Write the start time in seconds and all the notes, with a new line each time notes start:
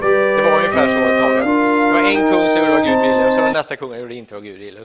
0.00 G3 G4 B4 D5
0.71 C4 D#5
0.77 C5
1.41 D4 F4 A#4 F5
2.13 D#4 G5
2.84 C4 C5 A5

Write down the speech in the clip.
Det var ungefär så ett tag att det var en kung som gjorde vad Gud ville och så nästa kung gjorde inte vad Gud ville.